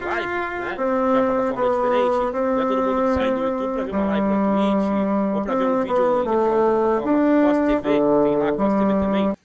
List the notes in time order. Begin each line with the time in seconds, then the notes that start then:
0.00 F4
0.76 C4
1.55 B3
2.32 C4
3.91 G3
5.47 C4
5.87 B3
6.24 A3
7.03 D4
7.82 D3
8.57 G3